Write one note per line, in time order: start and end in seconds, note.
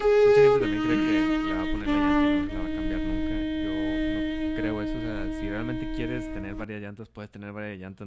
0.00 0.60 G#4
0.60 1.84 D#4
1.85 2.47 D4
2.47 6.64 D#4